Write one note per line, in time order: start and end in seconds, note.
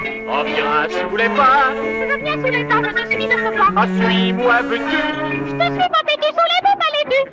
0.00 1.08 A3
1.08 1.45 G#3
1.48 2.21 A3
2.21 2.92 D3
2.92 3.65 A3
3.68 4.39 F#3
4.39 5.13 C#4
5.13 5.83 C#3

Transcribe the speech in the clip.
Oh, viens sous les pas. Je viens sous les pas, je te suis de ce pas. Ah, suis-moi, veux-tu Je te suis pas têtu sous les beaux palétus.